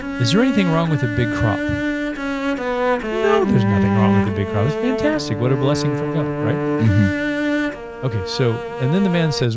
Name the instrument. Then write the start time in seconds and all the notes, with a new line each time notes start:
cello
0.00 C#4
0.86 D4
2.16 C#4
2.57 B3
3.02 A3
3.42 G3
4.27 A3
5.14 D3
6.86 D4
7.73 A#3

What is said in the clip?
is there anything wrong with a big crop? No, there's nothing wrong with a big crop. It's fantastic. What a blessing from God, right? Mm-hmm. Okay, so, and then the man says,